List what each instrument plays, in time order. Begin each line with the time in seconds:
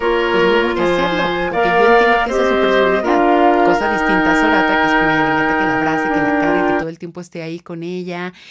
0.00 bassoon A#3, clarinet F4, oboe A#4, flute C#5
0.75 bassoon F3, oboe C5, flute G#5
1.51 bassoon A#3, clarinet A#4, oboe D5, flute F5
2.27 bassoon C4, clarinet G4, oboe C5, flute D#5
3.02 bassoon D4, clarinet F4, oboe A#4, flute F5
3.78 bassoon D#4, clarinet D#4, flute G5
6.08 bassoon D4
6.42 clarinet F4